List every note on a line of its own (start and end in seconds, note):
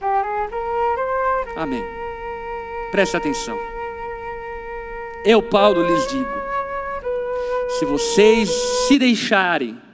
0.01 0.22 G4
0.22 0.47 G#4
0.51 0.96 A#4
0.96 1.44 C5
1.45 5.56 A#4
5.57 6.04 C5
6.04 7.01 C#5
7.02 7.96 B4
7.96 8.44 A#4
8.45 8.94 B4